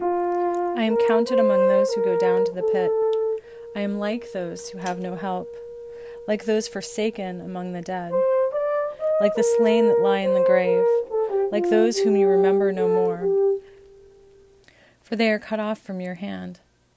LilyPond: \new Staff \with { instrumentName = "horn" } { \time 4/4 \tempo 4 = 141 f'2 ais'4 c''4~ | c''8 ais'4. a'2 | ais'1~ | ais'1~ |
ais'2. c''4 | d''4 dis''4 ais'2 | c''4 ais'4 a'8 g'8 f'4 | g'2 a'4 g'4 | }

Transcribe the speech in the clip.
I am counted among those who go down to the pit. I am like those who have no help, like those forsaken among the dead like the slain that lie in the grave, like those whom you remember no more. For they are cut off from your hand.